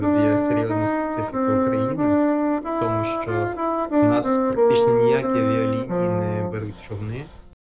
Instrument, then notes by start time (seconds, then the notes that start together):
bassoon
0.00 D4
0.68 D#4
1.32 C4
1.96 D4
2.64 E4
3.26 F4
3.55 E4
3.90 D4
4.22 C4
4.55 A#3
5.20 C4
5.88 F3